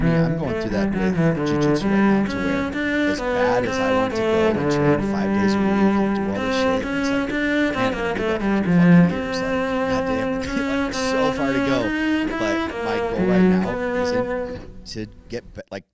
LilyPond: \new Staff \with { instrumentName = "cello" } { \time 4/4 \tempo 4 = 132 e4 a8 g8 fis8 e8 d4 | g4 cis'4 d'4 b4 | c'4 a4 d4 g4~ | g2 c'4 cis'4 |
d'4 c'8 ais8 a8 g8 f4 | c'2. cis'4 | c'4 cis'4 dis'4 e'4 | ais4 fis4 b2 | }